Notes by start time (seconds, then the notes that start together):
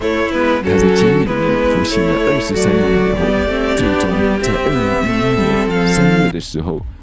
0.00 A3 E4 C#5
0.31 G#3 B3 B4
0.61 F#3 C#4 F#4 A4
1.26 G#3 B3 E4 B4
1.89 A3 C#5
2.52 F#3 F#4 D5
3.16 G3 B3 G4
3.46 A3 C4
3.77 B3 D4
4.08 G3 B3
4.41 C4 E5
4.72 B3
5.05 A3 A4
5.36 G3
5.66 F3 F5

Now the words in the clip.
他在监狱里面服刑了二十三年以后，最终在二零一一年三月的时候，